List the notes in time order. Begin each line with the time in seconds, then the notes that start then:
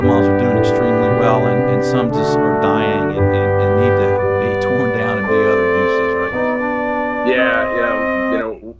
0.00 G2 B3 D4 G4
0.51 A2
1.09 B2
1.56 C3
2.08 D3 A3
2.15 F#4
3.12 G2 B3 G4
4.18 G3 G4 D5
5.25 A3 C4
6.32 B3 D#4
6.59 D4
7.35 C4 D#5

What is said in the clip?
of malls are doing extremely well, and, and some just are dying and, and, and need to be torn down and be other uses, right? Yeah, yeah. You know,